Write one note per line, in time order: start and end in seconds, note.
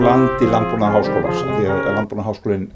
0.00 0.38 C3
0.00 0.80 C4
0.00 0.38 E4
0.00 0.40 G4
0.39 1.00 F3
0.39 0.83 F4
0.39 0.82 G#4
0.80 1.01 G#3
0.80 1.23 C4
0.80 1.03 F4
1.03 1.21 D#3
1.03 1.23 G3
1.03 1.24 G4
1.21 1.40 C#3
1.21 1.45 F3
1.21 1.43 F4
1.21 1.65 G#4
1.40 1.61 C3
1.40 1.63 G#3
1.40 1.63 G#4
1.63 2.04 C#3
1.63 2.04 C#4
1.63 1.84 G4
1.63 2.04 A#4
1.84 2.04 F4